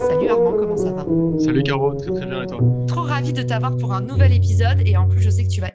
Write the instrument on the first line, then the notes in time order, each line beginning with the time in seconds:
tuba
0.00 B3
0.26 A#3
0.51 G#3
0.78 F#3
1.06 E3
1.30 D#3
1.56 C#3
2.06 F#3
2.58 B2
4.14 F#2